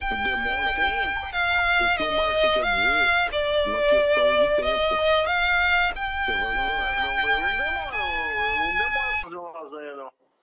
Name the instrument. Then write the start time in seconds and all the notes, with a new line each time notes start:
violin
0.01 G5
1.32 F5
1.97 D#5
2.62 F5
3.32 D5
4.62 D#5
5.26 F5
5.95 G5
7.92 G#5